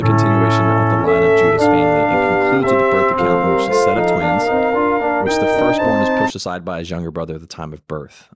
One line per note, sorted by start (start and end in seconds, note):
0.00 1.03 A2
0.00 1.55 C#4
0.00 1.04 E4
0.00 1.06 A4
1.03 1.56 A3
1.03 2.09 A4
1.03 1.59 E5
1.55 2.61 D4
1.55 2.10 D4
1.55 2.62 F5
2.10 2.63 B3
2.10 3.15 G4
2.62 3.17 C4
2.62 3.70 C4
2.62 3.14 E5
3.17 3.44 F3
3.17 3.42 A4
3.17 5.26 F5
3.42 3.69 G3
3.42 3.66 A#4
3.66 3.94 A3
3.66 3.96 F4
3.66 3.93 C5
3.94 4.19 F3
3.94 4.20 D#4
3.94 4.19 A4
4.19 4.45 A#3
4.19 4.46 D4
4.19 5.77 A#4
4.46 4.73 C4
4.46 4.72 D#4
4.73 4.99 D4
4.73 5.00 F4
4.99 5.25 A#3
4.99 5.26 D4
5.26 6.30 D#4
5.26 5.53 D#4
5.26 5.77 G5
5.55 5.81 D4
5.77 6.30 C4
5.77 6.30 C5
5.77 6.30 A5